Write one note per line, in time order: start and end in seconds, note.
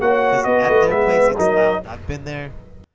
0.00 0.45 A#3
0.00 0.88 F#4
0.00 0.44 C#5
0.00 0.43 F#5
0.43 0.68 B3
0.43 1.35 B4
0.43 0.89 D#5
0.68 0.91 A3
0.88 1.36 G#3
0.88 1.34 B3
0.88 1.35 E5
1.36 1.83 F#3
1.36 1.83 D#4
1.36 1.81 A#4
1.36 1.84 D#5